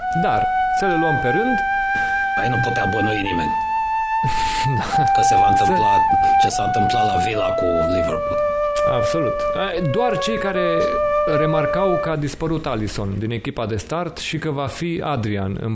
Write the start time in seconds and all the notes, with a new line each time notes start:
0.00 F#5
0.80 G5
3.23 A5
4.90 G5
5.70 A5
6.08 G5
6.50 F#5
7.31 E5
8.09 D5
9.74 C#5
10.53 D5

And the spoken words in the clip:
Dar, să le luăm pe rând. Păi nu putea bănui nimeni. da. că se va întâmpla să... ce s-a întâmplat la Villa cu Liverpool. Absolut. Doar cei care remarcau că a dispărut Allison din echipa de start și că va fi Adrian în